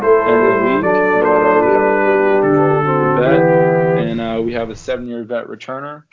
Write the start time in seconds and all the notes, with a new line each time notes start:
0.00 A3 E4 A4 C5
0.40 G3
0.60 G4
0.80 F#3 D4 A4 D5
1.23 C5
1.61 G3 B4
2.02 G4
2.42 D3 A4
2.83 C4 F#4
3.24 E3 B3 E4 G4